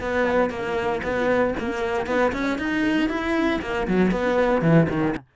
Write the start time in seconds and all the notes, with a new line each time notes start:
0.00 B3
0.50 A#3
1.03 B3
1.59 A#3
2.06 B3
2.32 C#4
2.58 D#4
3.09 E4
3.61 A#3
3.87 F#3
4.11 B3
4.61 E3
4.89 D#3